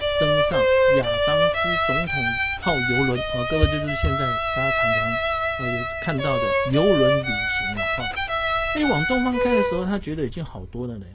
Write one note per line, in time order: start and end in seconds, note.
0.00 0.51 D5
0.51 1.02 C5
1.03 1.54 D5
1.54 2.05 E5
2.06 2.58 G5
2.61 3.13 F#5
3.14 3.87 D#5
3.87 6.18 E5
6.18 6.70 C#5
6.73 7.23 D5
7.23 7.74 F#5
7.77 8.00 E5
8.00 8.13 F#5
8.16 8.28 G5
8.28 8.79 E5
8.80 9.32 F#5
9.32 9.84 B4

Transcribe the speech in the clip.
登上亚当斯总统号游轮。啊，各位，这就是现在大家常常呃有看到的游轮旅行了哈。哎，往东方开的时候，他觉得已经好多了呢。